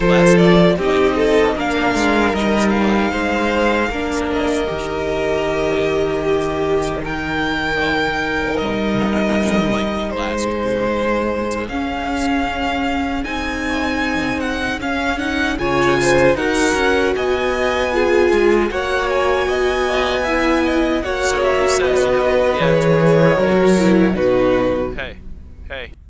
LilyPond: <<
  \new Staff \with { instrumentName = "violin" } { \time 4/4 \tempo 4 = 77 c''8 d''8 dis''4 f''4 dis''8 f''8~ | f''4. dis''2~ dis''8~ | dis''4 g''2 dis''4~ | dis''4 c''2 f''4~ |
f''4 gis''4. fis''8 f''8 fis''8 | gis''4 fis''4 gis''2 | fis''8 gis''2~ gis''8 fis''8 e''8 | dis''4 cis''2 b'4 | }
  \new Staff \with { instrumentName = "violin" } { \time 4/4 a'4 g'8 a'8 ais'2 | c''4 ais'2. | g'4 ais'2.~ | ais'4 gis'2.~ |
gis'1 | cis''8 c''8 ais'4 dis''4 gis'4 | cis''4 dis''4 e''8 dis''8 cis''4 | b'2 ais'4 fis'4 | }
  \new Staff \with { instrumentName = "viola" } { \time 4/4 f'4 dis'4 d'4 dis'4~ | dis'4 d'4 g'2~ | g'4 dis'2.~ | dis'2. cis'4~ |
cis'4 dis'2 cis'8 dis'8 | f'4 fis'2 f'4 | fis'2 e'4 fis'4~ | fis'4 gis'4 fis'8 e'8 dis'4 | }
  \new Staff \with { instrumentName = "cello" } { \time 4/4 f4 c'4 ais8 gis8 g4 | gis4 ais4 dis2~ | dis2. g4~ | g4 gis2 cis'4~ |
cis'4 c'2 cis'4 | cis4 dis'8 cis'8 b4. gis8 | ais4 b2 ais4 | b4 e4 fis4 b,4 | }
>>